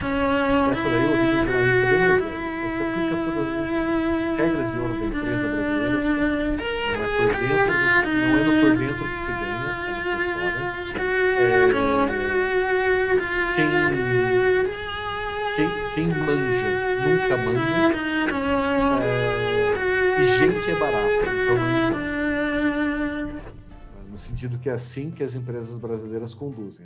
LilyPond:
\new Staff \with { instrumentName = "cello" } { \time 4/4 \tempo 4 = 82 cis'4 e'4 fis'4 e'4~ | e'2. d'4~ | d'4 ais'8 gis'8 g'8 f'8 dis'4 | f'2. fis'4 |
cis'8 fis'4. f'4 fis'4 | gis'2 fis'2 | e'8 dis'8 cis'4 gis'4 fis'4 | gis'4 fis'8 e'8 d'2 | }